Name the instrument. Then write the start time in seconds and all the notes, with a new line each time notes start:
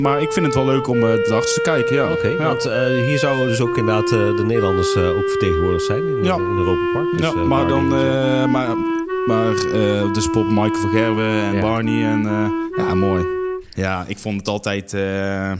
clarinet
0.00 A4
0.89 A#4
2.69 C5
3.62 F4
4.51 G4
6.33 F4
7.26 E4
8.17 D4
8.62 E4
9.05 F#4
9.97 E4
11.80 D4
12.25 E4
12.69 F#4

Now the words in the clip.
Maar ik vind het wel leuk om eh darts te kijken. Ja. Oké, ja. want eh, hier zouden dus ook inderdaad eh, de Nederlanders ook vertegenwoordigd zijn in, Ja. in Europa Park. Dus, ja, maar dan, maar, maar dus Pop Michael van Gerwen en Ja. Barney en ja, mooi. Ja, ik vond het altijd,